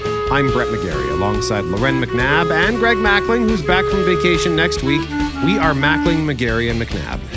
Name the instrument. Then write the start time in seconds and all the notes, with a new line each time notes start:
clarinet
0.00 G#4
0.90 F#4
1.82 E4
2.05 F#4
2.26 G#4
2.71 F#4
3.61 G#4
4.82 E4
5.08 D4
5.31 C#4
5.76 D4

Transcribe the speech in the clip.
I'm Brett McGarry alongside Loren McNabb and Greg Mackling, who's back from vacation next week. We are Mackling, McGarry, and McNabb,